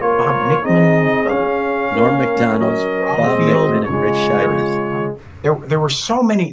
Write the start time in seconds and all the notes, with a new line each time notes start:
0.00 A#3 F4 A#4 C#5
0.61 C4 D#4 G#4 D#5
1.26 C#4 F5
1.92 A#3 A#4
2.58 F#3 D#5
3.21 G#3 C4 G#4
3.53 F#4
3.84 C#3 G#3 F4 C#5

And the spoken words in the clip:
Bob Nickman. Uh, Norm Macdonald, Bob Nickman, and Rich Scheidner. There, there were so many.